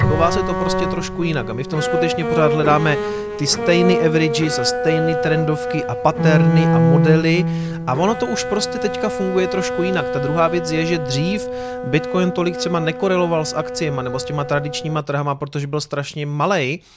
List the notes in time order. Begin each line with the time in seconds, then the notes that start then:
0.00 F#3
1.76 B3
2.20 A#3
2.66 G#3
3.54 A#3
4.43 B3
6.18 E3
7.99 B3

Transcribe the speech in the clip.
Chová se to prostě trošku jinak a my v tom skutečně pořád hledáme ty stejné averages a stejné trendovky a paterny a modely a ono to už prostě teďka funguje trošku jinak. Ta druhá věc je, že dřív Bitcoin tolik třeba nekoreloval s akciemi nebo s těma tradičníma trhama, protože byl strašně malý